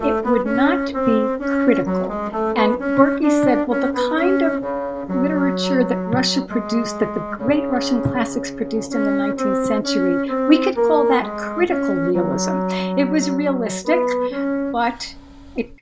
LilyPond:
\new Staff \with { instrumentName = "bassoon" } { \time 4/4 \tempo 4 = 130 a8 b8 cis'4 c'4 cis'4 | fis8 gis8 a8 b8 cis'4 d'4 | cis'8 b8 cis'4 cis4 fis4~ | fis2 gis2 |
cis2.~ cis16 cis'8.~ | cis'16 c'4 cis'4 c'4 ais8.~ | ais16 gis4 cis'4 fis4.~ fis16~ | fis2 b4 cis'4 | }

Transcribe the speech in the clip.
it would not be critical. And Gorky said, well, the kind of literature that Russia produced, that the great Russian classics produced in the 19th century, we could call that critical realism. It was realistic, but it,